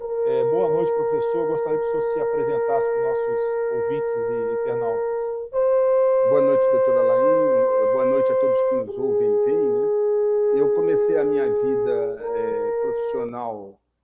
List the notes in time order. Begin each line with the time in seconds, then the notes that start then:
0.00 A#4
5.52 C5
8.87 G#4
12.20 A#4